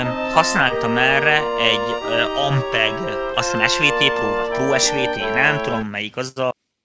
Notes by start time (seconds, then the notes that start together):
0.00 C4 D#4 D#5 A5
0.32 F4
0.67 A#3 G4 A#5
1.35 F4 D5
2.00 D#4 G4 D#5
2.50 C#5
2.70 E4
3.02 C5
3.35 F4 A5
3.84 A#3 D5
4.49 E4 G5
4.84 D4
5.18 A3 E4 C#5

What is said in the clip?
használtam erre egy Ampeg, azt hiszem SVT Pro, vagy Pro SVT, nem tudom melyik, az a